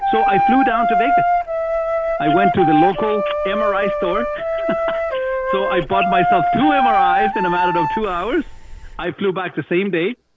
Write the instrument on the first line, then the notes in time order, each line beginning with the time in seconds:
flute
0.00 G5
0.70 F5
1.46 E5
2.17 F5
2.56 G5
2.94 D5
4.38 E5
5.10 C5
5.89 F5
6.59 G5
7.31 A5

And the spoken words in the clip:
So I flew down to Vegas. I went to the local MRI store. so I bought myself two MRIs in a matter of two hours. I flew back the same day.